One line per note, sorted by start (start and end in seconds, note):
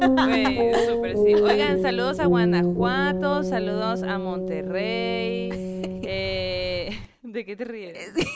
0.00 0.55 C4
0.55 1.10 A#3
1.12 1.65 G#3
1.65 2.20 F#3
2.20 2.75 F3
2.77 6.05 F#3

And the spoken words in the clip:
Güey, súper sí. Oigan, saludos a Guanajuato, saludos a Monterrey. Eh, ¿De qué te ríes?